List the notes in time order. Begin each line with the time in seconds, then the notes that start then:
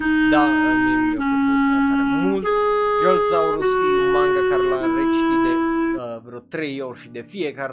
0.00 D#4
1.17 C#4
2.42 G#4
3.58 F#4
4.79 E4